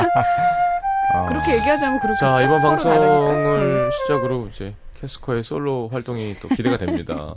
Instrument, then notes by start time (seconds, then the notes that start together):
flute
0.00 F5
0.81 G5
1.21 G#5
2.00 G5
2.82 F5
3.20 D#5
3.58 D5
3.97 C5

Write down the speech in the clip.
아, 그렇게 얘기하자면 그렇겠죠. 자 이번 서로 방송을 다르니까. 음. 시작으로 이제 캐스커의 솔로 활동이 또 기대가 됩니다.